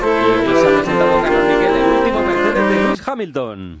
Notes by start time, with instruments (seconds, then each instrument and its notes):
0.00 bassoon A3, cello E4, violin A4, flute C5
0.44 bassoon E3, violin G4, flute B4
0.64 cello D4
0.84 bassoon F3, cello C4, violin F4, flute A4
1.25 bassoon A#3, cello D4, flute G4
1.66 cello C4, violin E4
2.11 bassoon G#3, violin F4, flute C5
2.35 cello D4
2.54 bassoon G3, cello D#4, violin G4